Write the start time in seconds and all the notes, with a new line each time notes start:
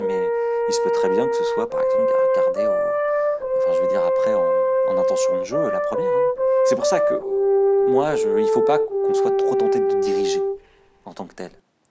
0.00 A#4
1.70 C5
2.55 D5
3.40 C5
5.51 D5
5.93 B4
6.36 C5
6.78 D5
7.21 G4
8.08 A4
8.90 G4